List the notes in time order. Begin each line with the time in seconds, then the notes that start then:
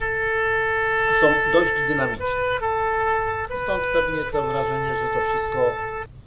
0.00 A4
2.19 B4
2.60 A4
3.49 B4
4.32 A4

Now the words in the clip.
y, są dość dynamiczne. Stąd pewnie to wrażenie, że to wszystko